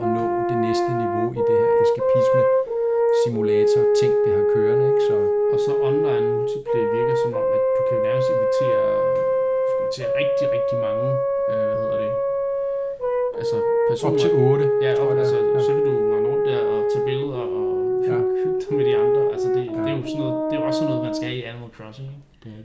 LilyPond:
\new Staff \with { instrumentName = "horn" } { \time 4/4 \tempo 4 = 90 f'2 ais'4 c''4 | ais'4 gis'2.~ | gis'2 ais'4 c''4~ | c''2. cis''4~ |
cis''2.~ cis''8 b'8 | ais'4 gis'2.~ | gis'2 fis'2 | gis'4 fis'8 e'8 dis'2 | }